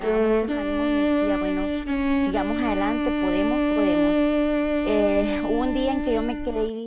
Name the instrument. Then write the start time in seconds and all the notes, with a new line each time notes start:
viola
0.02 A3
0.48 D4
1.86 C#4
2.33 D4